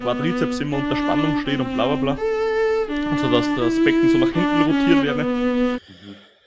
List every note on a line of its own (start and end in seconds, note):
0.00 0.69 B3
0.72 1.44 D4
1.44 2.16 C4
2.17 2.88 A4
2.88 3.59 D4
3.59 4.32 E4
4.34 4.68 D4
4.68 5.04 C#4
5.06 5.78 B3